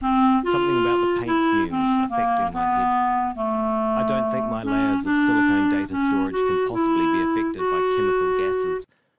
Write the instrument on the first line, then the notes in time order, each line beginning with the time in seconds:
clarinet
0.01 C4
0.43 F4
1.25 E4
1.69 C4
2.09 A#3
2.52 B3
3.35 A3
4.62 C#4
5.03 D4
5.89 C#4
6.29 F#4
6.71 E4
7.55 F#4